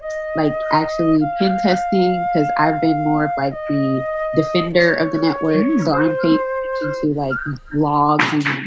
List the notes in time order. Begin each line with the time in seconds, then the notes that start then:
0.00 D#5
1.20 F5
3.51 D#5
4.72 C#5
5.91 C5